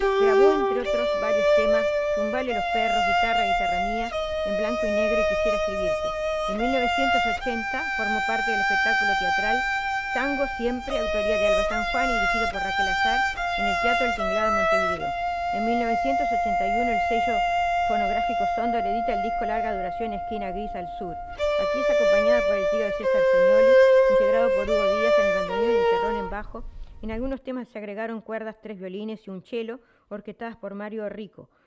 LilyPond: \new Staff \with { instrumentName = "violin" } { \time 4/4 \tempo 4 = 73 g'4 d''2 f''4~ | f''4 dis''2. | f''4 g''2.~ | g''4~ g''16 dis''4 f''4 g''8.~ |
g''16 f''4 e''4 f''4.~ f''16~ | f''1~ | f''2 d''2 | c''2 d''4 ais'4 | }